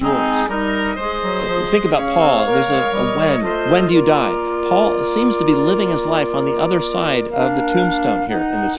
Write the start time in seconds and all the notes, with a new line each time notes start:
0.00 G#3 C4 D#4 G#4
0.48 G3 D#4 A#4 D#5
0.95 G#3 G#4 C5
1.22 F#3
1.46 F3
1.70 G#3
1.94 C#4 C#5 F5
2.18 C4
2.45 A#3 A#4
2.69 G#3
2.91 G3 D#5
3.40 A3 F4 C5
3.90 A#3 A#4 D5
7.31 D4 F5
8.27 D#4 F#5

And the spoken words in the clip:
yours. Think about Paul. There's a, a, when. When do you die? Paul seems to be living his life on the other side of the tombstone here in this